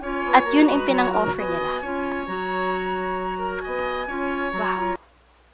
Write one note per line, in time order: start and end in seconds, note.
0.00 0.23 C#4
0.00 0.47 F4
0.00 0.67 C#5
0.00 0.44 G#5
0.25 0.44 B3
0.44 0.66 A#3
0.44 1.82 F#4
0.44 1.34 A#5
0.67 0.88 G#3
0.67 0.90 B4
0.88 1.33 F#3
0.88 1.12 C#5
1.12 1.35 A#4
1.37 1.82 B3
1.37 1.81 D#5
1.37 2.27 G#5
1.81 2.27 C#4
1.81 2.26 F4
1.81 3.38 C#5
2.26 3.62 F#3
2.26 4.06 F#4
2.26 3.60 A#5
3.38 3.61 A#4
3.60 4.07 B3
3.60 4.07 D#5
3.60 4.50 G#5
4.07 4.52 C#4
4.07 4.52 F4
4.07 4.96 C#5
4.52 4.96 F#3
4.52 4.75 F#4
4.52 4.96 A#5
4.76 4.96 F4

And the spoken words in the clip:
At yun ang pinang-offer nila. Wow.